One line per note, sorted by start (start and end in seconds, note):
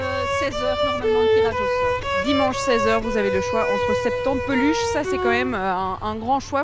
0.00 0.50 C#5
0.51 1.01 D5
1.01 1.51 A4
1.51 2.01 B4
2.02 2.25 C#5
2.25 2.50 D5
2.51 3.01 C#5
3.02 4.50 B4
4.50 5.00 A#4
5.04 5.54 F#4